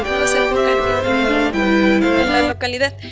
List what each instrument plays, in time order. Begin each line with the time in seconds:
0.00 viola G4, violin D5 G5
0.07 cello B3
0.51 cello C4, violin C5 E5
0.79 cello B3
1.03 cello A3, viola C4, violin F5
1.28 viola D4
1.52 cello G3, viola E4, violin B4 G5
2.00 cello A3, violin C5 F5
2.26 cello B3, viola D4, violin D5